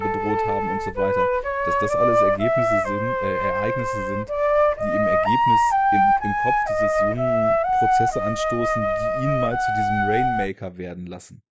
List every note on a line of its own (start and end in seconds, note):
0.00 0.94 A4
0.94 1.42 B4
1.43 1.89 C#5
1.89 2.37 D5
2.38 2.84 E5
2.84 4.27 C5
4.28 4.75 D5
4.77 5.24 D#5
5.24 5.71 A#5
5.71 6.18 G5
6.19 6.66 G#5
6.66 7.14 D#5
7.17 7.63 E5
7.63 8.11 F#5
8.11 9.50 D#5
9.50 10.45 F#5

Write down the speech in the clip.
bedroht haben und so weiter, dass das alles Ergebnisse sind, äh, Ereignisse sind, die im Ergebnis im, im Kopf dieses Jungen Prozesse anstoßen, die ihn mal zu diesem Rainmaker werden lassen.